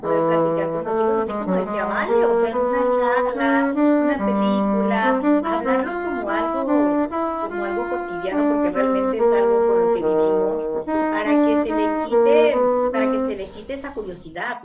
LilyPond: \new Staff \with { instrumentName = "bassoon" } { \time 4/4 \tempo 4 = 144 e2 a4 gis8 fis8 | gis4 ais4 b2 | cis'4 d'4 g2 | c'8 d'8 e'8 c'8 f'4 e'4 |
d'4 e'4 f'2 | d'4 c'4 ais2 | dis2 dis'4 d'4 | dis'4 ais4 b4 c'4 | }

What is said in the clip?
poder platicar con los hijos, así como decía Vale, o sea, en una charla, una película, hablarlo como algo como algo cotidiano porque realmente es algo con lo que vivimos para que se le quite para que se le quite esa curiosidad,